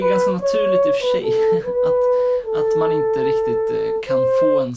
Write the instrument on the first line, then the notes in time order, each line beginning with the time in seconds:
horn
0.00 B4
0.39 C#5
1.01 B4
1.22 A4
1.63 B4
2.43 A4
4.06 C5